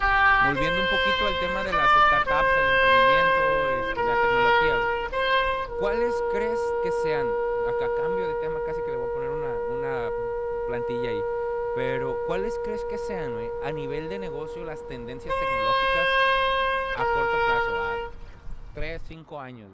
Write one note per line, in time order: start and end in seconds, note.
0.00 0.54 G4
0.55 1.68 C5
1.71 2.26 D5
2.26 3.95 C5
3.96 5.09 A#4
5.12 5.68 C5
5.68 15.28 A#4
15.28 16.98 C5
16.98 18.11 A#4